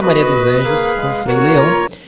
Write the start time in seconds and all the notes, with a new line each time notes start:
0.00 B3 F#4 B4 D#5
0.61 A#3 G#4 F5
0.96 G#3
1.25 A#3 F#4 C#5 F#5
1.56 F4 A#5